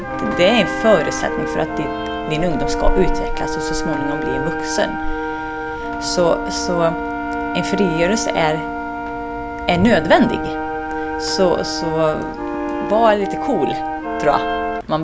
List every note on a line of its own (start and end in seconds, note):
0.00 0.85 C3
0.00 1.64 G4
0.00 1.64 C5
0.07 2.46 D#4
0.85 1.25 C4
1.25 1.66 A#3
1.64 2.48 A3
1.64 2.46 C5
1.64 3.30 F5
2.46 3.31 A#3
2.46 3.28 D4
2.46 14.00 A#4
3.31 5.76 D#3
3.31 5.79 D#4
3.31 5.77 G5
5.76 9.86 A#3
5.76 9.88 D4
5.76 9.87 F5
9.86 11.51 D#3
9.86 12.34 D#4
9.86 12.33 G5
11.54 12.35 D#4
12.33 13.17 D4
12.33 13.18 F4
12.33 13.15 G#5
13.18 14.00 D#4
13.18 14.81 D#4
13.18 14.01 G5
14.01 14.81 A3
14.01 14.81 C5
14.01 14.81 F5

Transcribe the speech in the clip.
det är en förutsättning för att ditt, din ungdom ska utvecklas och så småningom bli en vuxen. Så, så en frigörelse är, är nödvändig. Så, så var lite cool, tror jag man